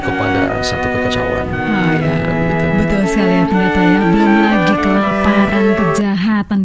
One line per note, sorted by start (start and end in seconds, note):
0.00 0.48 A#3
0.00 0.50 C#4
0.00 2.01 F#4
0.00 0.48 F#5
0.48 1.48 B3
0.48 3.01 B3
0.48 1.48 D#5
1.51 2.00 D#3
1.51 2.00 F#5
2.00 3.00 E3
2.00 3.02 G#4
2.00 3.50 E5
3.01 3.51 A3
3.01 3.51 C#4
3.01 4.50 A4
3.52 4.00 D4
3.52 4.01 D4
3.52 4.00 F#5
4.00 4.50 C#4
4.00 4.49 E4
4.00 4.12 G5
4.14 4.25 A5
4.25 4.75 G5
4.49 4.75 B3
4.49 4.99 D4
4.49 5.50 D5
4.76 5.01 A3
4.76 5.01 F#5
5.01 5.50 G3
5.01 5.50 B4
5.01 6.01 E5
5.50 6.00 A3
5.50 5.75 A4
5.50 6.01 C#5
5.76 6.01 G4